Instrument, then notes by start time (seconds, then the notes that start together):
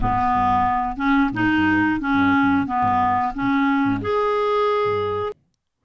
clarinet
0.01 B3
0.97 C#4
1.33 D#4
2.00 C#4
2.66 B3
3.34 C#4
4.01 G#4